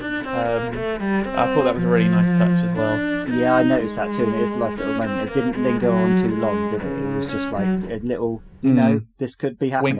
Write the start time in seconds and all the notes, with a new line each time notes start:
0.00 D4
0.24 C4
0.46 A#3
0.75 A3
1.00 G3
1.24 C4
1.76 F3
2.75 D4
3.29 D#4
3.79 G#3
4.77 C#4
5.05 C4
5.27 A#3
5.55 G#3
5.80 F#3
6.29 G#3
6.83 C#3
7.28 C#4
7.57 F#3